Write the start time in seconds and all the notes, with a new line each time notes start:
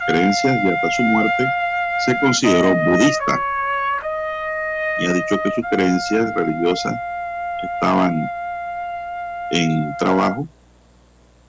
0.00 F5
2.43 D#5
3.19 C#5
4.02 D#5
5.61 F5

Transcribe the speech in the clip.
creencias y hasta su muerte se consideró budista y ha dicho que sus creencias religiosas estaban en trabajo.